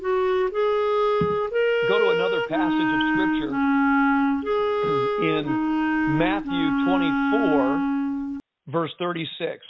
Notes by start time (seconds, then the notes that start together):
0.00 F#4
0.51 G#4
1.51 A#4
2.49 D#4
3.47 C#4
4.42 G#4
5.42 D#4
6.44 C#4